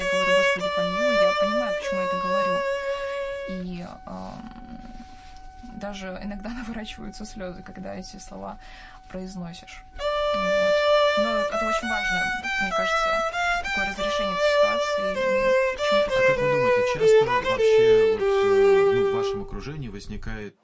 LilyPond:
\new Staff \with { instrumentName = "violin" } { \time 4/4 \tempo 4 = 99 cis''4 d''2 cis''4~ | cis''2 fis''2~ | fis''1~ | fis''1~ |
fis''8 d''2~ d''8 e''8 fis''8~ | fis''8 g''8 e''4 f''8 g''8 d''4~ | d''4 c''4 d''8 c''8 b'4 | a'8 b'16 c''16 a'4 g'2 | }